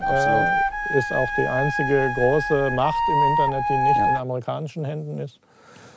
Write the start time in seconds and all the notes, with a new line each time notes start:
0.00 G5
0.70 G#5
2.81 A#5
3.48 G#5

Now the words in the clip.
Ja, absolut. Äh, ist auch die einzige große Macht im Internet, die nicht ja. in amerikanischen Händen ist.